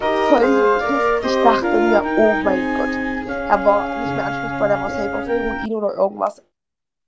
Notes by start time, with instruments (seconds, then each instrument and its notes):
0.00 tuba D#4, viola G4, flute A#4, clarinet D#5
0.37 tuba G#3, viola G#4, flute C5, clarinet F5
0.80 tuba A#3, viola A#4, flute D5
1.20 tuba C4, viola G4, flute C5, clarinet D#5
1.60 tuba D4, viola F4, flute A#4, clarinet F5
2.02 tuba D#4, viola D#4, clarinet G5
2.43 tuba C4, flute G#4, clarinet G#5
3.25 tuba C#4, viola C#4, clarinet F5
4.04 tuba C#3
4.88 tuba C#4
5.26 tuba A#3, flute A#4, clarinet G5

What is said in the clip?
Voll gepisst. Ich dachte mir, oh mein Gott. Er war nicht mehr ansprechbar, der war safe auf Heroin oder irgendwas.